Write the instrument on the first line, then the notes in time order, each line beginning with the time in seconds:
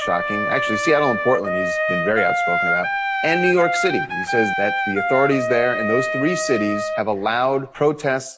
trumpet
0.00 D5
1.43 D#5
2.15 F5
2.83 G5
3.56 F5
3.89 G5
4.09 G#5
4.27 G5
4.95 F5
5.30 D#5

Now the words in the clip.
shocking. Actually, Seattle and Portland, he's been very outspoken about and New York City. He says that the authorities there in those three cities have allowed protests